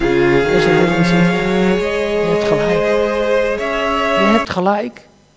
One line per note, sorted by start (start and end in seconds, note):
0.00 0.44 C#3
0.00 0.42 F4
0.00 0.87 G#4
0.00 1.77 F5
0.44 0.89 D#3
0.44 0.87 F#4
0.87 1.33 F3
0.87 4.45 G#4
0.87 2.66 C#5
1.33 1.78 F#3
1.78 3.57 G#3
1.78 3.59 D#5
2.68 3.57 C5
3.57 4.45 C#4
3.57 4.45 C#5
3.57 4.45 E5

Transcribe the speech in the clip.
En zich realiseert, ja, je hebt gelijk. Je hebt gelijk.